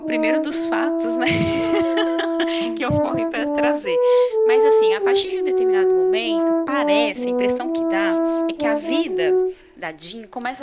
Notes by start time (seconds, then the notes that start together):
0.00 D#4
0.49 E4
2.87 D4
3.08 E4
3.35 D4
3.84 B4
4.30 A4
4.99 G4
5.27 F#4
6.21 E4
6.66 D4
7.15 B3
7.60 E4
8.58 D4
8.82 E4
9.06 F#4